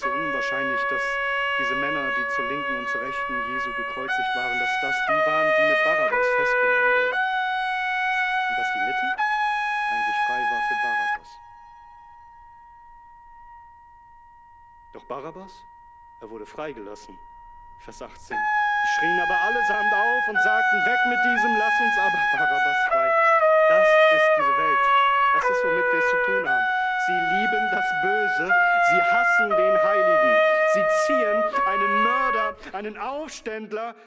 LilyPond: \new Staff \with { instrumentName = "trumpet" } { \time 4/4 \tempo 4 = 59 cis''1 | fis''4 dis''4 b'4 fis''4~ | fis''4 gis''2 ais''4~ | ais''1~ |
ais''2 gis''2 | fis''4 gis''4 fis''8 e''8 dis''4 | cis''4 b'4 fis''2 | f''4 dis''2 cis''4 | }